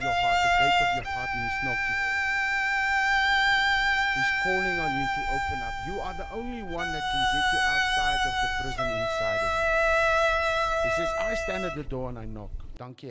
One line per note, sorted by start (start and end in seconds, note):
0.00 1.00 F5
1.04 6.77 G5
6.77 8.77 F#5
8.77 11.77 E5